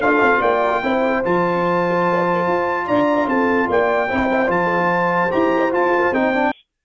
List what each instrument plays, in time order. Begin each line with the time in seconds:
0.00 tuba D4, trombone F4, horn A4, trumpet F5
0.22 tuba C4
0.40 tuba A#3, horn D5, trumpet G5
0.83 tuba C4, trombone E4, horn C5
1.24 tuba F3, trombone F4, trumpet A5
2.47 tuba F4
2.85 tuba D4, horn D5, trumpet A#5
3.27 tuba C4, horn A4, trumpet A5
3.69 tuba A#3, horn D5, trumpet G5
4.08 tuba C4, trombone E4, horn C5
4.46 tuba F3, trombone F4, trumpet A5
5.31 tuba E4, trombone G4, trumpet A#5
5.72 trombone F4, tuba F4, trumpet A5
6.12 tuba C4, trombone D#4, trumpet G5
6.34 trombone D4